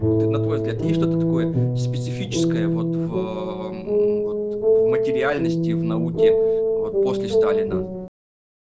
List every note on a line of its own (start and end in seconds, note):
0.00 0.76 A2
0.79 1.53 E3
1.53 2.30 B2
2.33 3.10 E3
3.12 3.85 F#3
3.85 4.61 G#3
4.61 5.36 A3
5.36 6.13 E3
6.16 6.92 A3
6.92 7.30 G3
7.30 7.68 A3
7.70 8.08 F#3